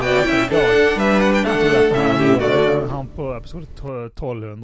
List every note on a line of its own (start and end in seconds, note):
0.00 0.24 B3
0.00 0.23 F#4
0.00 0.27 D5
0.00 0.48 G5
0.23 0.49 C#4
0.23 0.47 E4
0.23 0.49 E5
0.49 1.92 D4
0.49 0.95 D4
0.49 0.97 A4
0.49 0.99 F#5
0.95 1.43 G3
0.95 1.44 B4
0.95 1.20 E5
1.20 1.32 F#5
1.33 1.45 G5
1.44 1.93 A3
1.44 2.16 A4
1.44 1.92 F#5
1.92 2.40 A2
1.92 2.39 C#4
1.92 2.39 E5
2.17 2.38 G4
2.38 2.88 D3
2.38 2.87 A3
2.38 2.86 F#4
2.38 2.86 D5